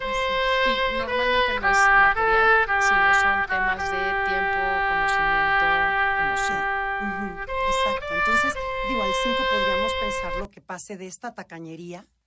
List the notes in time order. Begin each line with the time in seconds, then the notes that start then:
0.00 C5
1.07 B4
1.61 G4
2.15 A4
2.67 G4
3.48 F#4
3.77 G4
7.47 C5
8.01 D5
8.54 C5